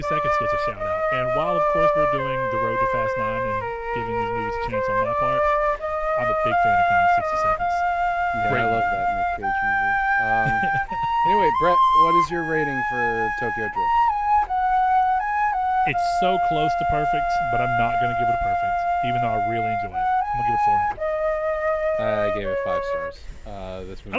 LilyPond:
\new Staff \with { instrumentName = "flute" } { \time 4/4 \tempo 4 = 83 d''4 dis''4 d''4 c''4~ | c''4 ais'4. c''8 d''4 | dis''4 f''4 dis''8 f''4.~ | f''4 g''2 ais''4 |
c'''4 gis''2 ais''8 gis''8 | fis''4 gis''8 fis''8 f''2~ | f''2.~ f''8 fis''8 | gis''4 dis''2 cis''4 | }